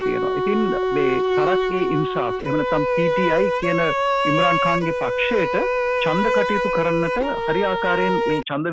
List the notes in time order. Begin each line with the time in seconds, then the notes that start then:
0.00 F#4
2.44 B4
3.62 C#5
4.81 B4
7.22 A#4